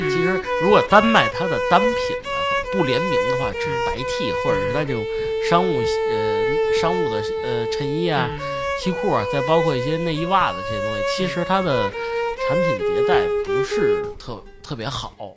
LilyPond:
\new Staff \with { instrumentName = "violin" } { \time 4/4 \tempo 4 = 136 fis'4 b'4 cis''4 b'4~ | b'4 cis''4 b'2 | ais'4 b'2 a'4~ | a'1~ |
a'2. cis''4 | b'2. cis''4~ | cis''2~ cis''8 b'8 ais'4 | c''4 gis'4. g'8 gis'4 | }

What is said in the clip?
嗯其实如果单卖它的单品的或者不联名的话，只是嗯白 T、或者是它这种 商务呃商务的呃衬衣啊、嗯西裤啊，再包括一些内衣袜子这些东西，其实它的产品迭代不是特特别好。